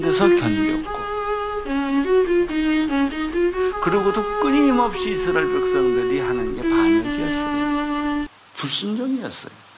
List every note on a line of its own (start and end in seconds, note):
0.01 0.20 F#4
0.20 0.40 F4
0.40 0.81 D#4
0.85 1.65 G#4
1.65 2.04 C#4
2.04 2.25 F#4
2.26 2.47 F4
2.49 2.88 D#4
2.88 3.09 C#4
3.11 3.31 D#4
3.33 3.52 F4
3.52 3.71 F#4
3.71 4.94 G#4
4.94 6.59 F#4
6.62 7.03 E4
7.03 8.27 D4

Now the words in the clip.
데서 견뎠고, 그리고도 끊임없이 이스라엘 백성들이 하는 게 반역이었어요. 불순종이었어요.